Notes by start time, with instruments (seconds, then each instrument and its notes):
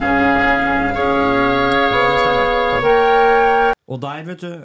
0.00 bassoon C#3, clarinet C#4, oboe G#4, flute F5
0.94 bassoon C#4, clarinet G#4, oboe C#5
1.91 bassoon B3
2.81 bassoon A#3, clarinet A#4, flute G5